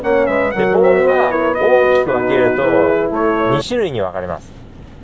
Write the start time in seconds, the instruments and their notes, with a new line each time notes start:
0.00 bassoon A#3, horn C#4 C#5, trumpet F#5
0.26 bassoon G#3, horn B4, trumpet E5
0.51 bassoon F#3, horn F#4 A#4, trumpet F#5
0.82 trumpet E5
1.04 bassoon B3, horn B4, trumpet D#5
1.29 horn E4 A#4, trumpet C#5
1.54 horn F#4 B4, trumpet D#5
2.07 bassoon B2, horn D#4 F#4, trumpet B4
2.59 bassoon E3, horn E4 G#4
3.10 bassoon A3, horn A4, trumpet C#5
3.37 horn C#5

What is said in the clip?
でボールは大きく分けると 2種類に分かれます。